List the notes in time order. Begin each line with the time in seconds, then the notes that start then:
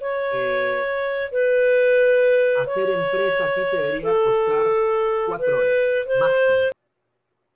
0.00 C#5
1.31 B4
2.66 C#5
4.02 A4
5.38 B4
6.06 C5